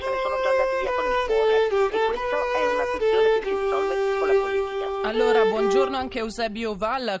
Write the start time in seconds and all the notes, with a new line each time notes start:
0.00 C5
0.86 B4
1.28 A4
1.70 G4
1.91 A4
2.15 B4
2.99 A4
3.44 G4
5.13 A4
5.56 G4